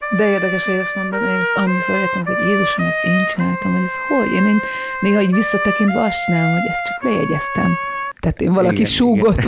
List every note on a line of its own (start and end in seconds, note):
0.01 1.11 D5
1.11 1.66 A#4
1.66 2.22 C5
2.25 2.78 D5
2.78 3.34 D#5
3.38 5.32 C5
5.32 5.87 D5
5.87 6.99 F5
7.00 8.12 C#5